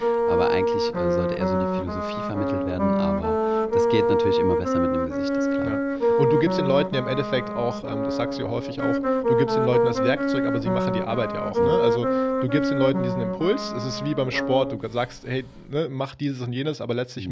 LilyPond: \new Staff \with { instrumentName = "bassoon" } { \time 4/4 \tempo 4 = 130 ais2 f4 fis4 | gis4 cis4 g4 a4 | ais2 c'4 cis'4~ | cis'4 ais4 fis4 gis4~ |
gis4 cis2 cis'8 c'8 | ais8 a8 ais8 c'8 cis'4 fis4 | gis4 ais4 c'4 cis'4 | fis4 gis2 cis4 | }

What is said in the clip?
Aber eigentlich äh, sollte eher so die Philosophie vermittelt werden. Aber das geht natürlich immer besser mit einem Gesicht, ist klar. Ja. Und du gibst den Leuten ja im Endeffekt auch, ähm, das sagst du ja häufig auch, du gibst den Leuten das Werkzeug, aber sie machen die Arbeit ja auch. Ne? Mhm. Ne? Also du gibst den Leuten diesen Impuls. Es ist wie beim Sport. Du sagst, hey, ne, mach dieses und jenes, aber letztlich mhm.